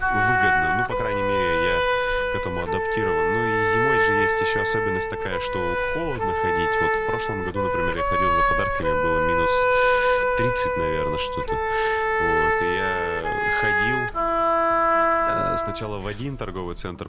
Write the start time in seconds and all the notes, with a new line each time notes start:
0.00 F#4
0.89 B4
2.66 A4
5.31 B4
6.18 A4
7.54 B4
7.95 C#5
8.82 B4
11.47 A4
13.22 G#4
14.13 E4